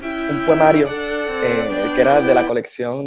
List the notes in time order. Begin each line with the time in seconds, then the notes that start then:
0.00 C#4 E4 E5 G5
0.84 D4 A4 D5 F#5
1.27 C4
1.66 B3 D4 G5
2.10 E4